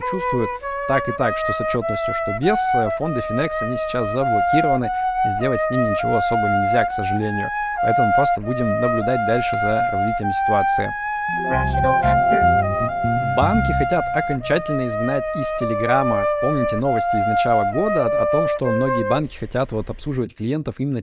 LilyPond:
\new Staff \with { instrumentName = "flute" } { \time 4/4 \tempo 4 = 100 b'4 cis''4 dis''4 e''4 | fis''8. e''16 dis''2 f''4 | fis''4 dis''4 f''4. fis''8 | gis''4 f''4 dis''4 f''4~ |
f''4 g''4 gis''4. g''8 | f''4 dis''8 f''2~ f''8 | dis''2 d''2 | f''4. dis''8 d''4 c''4 | }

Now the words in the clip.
чувствуют так и так, что с отчетностью, что без, э, фонды Finex, они сейчас заблокированы, и сделать с ними ничего особо нельзя, к сожалению. Поэтому просто будем наблюдать дальше за развитием ситуации. Банки хотят окончательно изгнать из Телеграма. Помните новости из начала года о, том, что многие банки хотят вот обслуживать клиентов именно